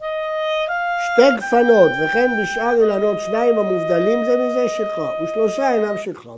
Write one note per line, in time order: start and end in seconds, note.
0.00 0.68 D#5
0.68 1.37 F5
1.40 2.78 G5
2.79 6.05 D#5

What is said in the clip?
שתי גפנות וכן בשאר אילנות שניים המובדלים זה מזה שכחה ושלושה אינם שכחה.